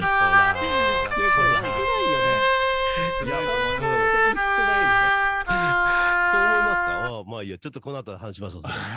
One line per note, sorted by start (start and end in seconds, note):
0.00 0.54 G4
0.54 1.08 C5
1.10 1.62 D5
1.62 3.26 C5
3.26 3.80 B4
3.81 4.35 A4
4.35 5.44 G4
5.46 7.10 F4